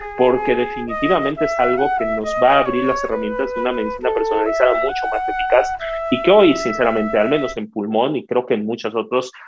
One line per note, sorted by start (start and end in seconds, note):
0.00 0.87 G#4
0.87 1.32 D#5
1.36 1.77 E5
1.77 1.98 F#5
1.98 2.21 E5
2.22 2.64 D#5
2.64 3.09 C#5
3.10 3.99 B4
4.02 4.45 A4
4.45 4.88 E5
4.88 5.77 F#5
5.79 7.56 E5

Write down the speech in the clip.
porque definitivamente es algo que nos va a abrir las herramientas de una medicina personalizada mucho más eficaz y que hoy, sinceramente, al menos en pulmón y creo que en muchos otros,